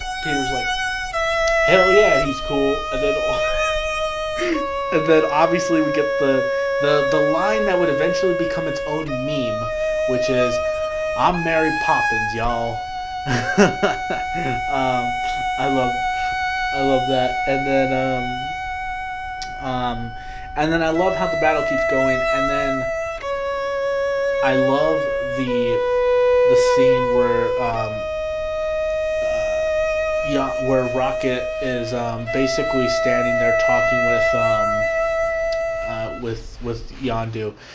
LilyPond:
\new Staff \with { instrumentName = "violin" } { \time 4/4 \tempo 4 = 53 fis''4 e''4 dis''2 | cis''1 | dis''2 gis''4 fis''4~ | fis''1~ |
fis''2~ fis''8 e''4.~ | e''8 cis''2 b'4.~ | b'8 dis''2.~ dis''8~ | dis''8 e''2.~ e''8 | }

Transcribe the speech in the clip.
Peter's like, "Hell yeah, he's cool." And then, and then obviously we get the the the line that would eventually become its own meme, which is, "I'm Mary Poppins, y'all." um, I love, I love that. And then, um, um, and then I love how the battle keeps going, and then I love the the scene where um, uh, yeah, where Rocket is um, basically standing there talking with um, uh, with with Yondu,